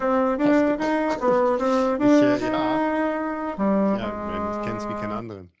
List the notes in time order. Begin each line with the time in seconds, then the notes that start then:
0.00 C4
0.37 D4
0.78 D#4
1.20 B3
1.59 C4
1.99 D4
2.40 D#4
3.57 G3
4.01 G#3